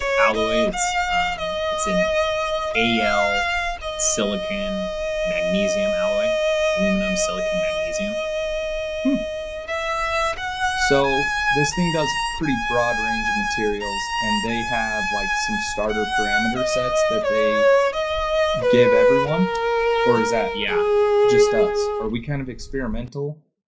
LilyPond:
\new Staff \with { instrumentName = "violin" } { \time 4/4 \tempo 4 = 87 cis''8 dis''8 f''4 dis''2 | f''4. dis''2~ dis''8~ | dis''1~ | dis''2 e''4 fis''4 |
gis''4 ais''4 gis''2 | ais''4 gis''2 fis''4 | dis''4 cis''4 dis''4 b'4 | ais'2 gis'2 | }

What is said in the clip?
alloy. It's um, it's an Al silicon magnesium alloy, aluminum silicon magnesium. Hmm. So this thing does a pretty broad range of materials, and they have like some starter parameter sets that they give everyone, or is that Yeah, just us? Are we kind of experimental?